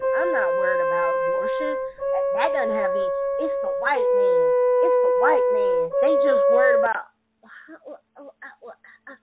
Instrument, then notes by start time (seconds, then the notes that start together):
horn
0.00 C5
1.98 C#5
3.94 B4
5.90 C#5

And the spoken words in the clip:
I'm not worried about abortion. That doesn't have any. It's the white man. It's the white man. They just worried about.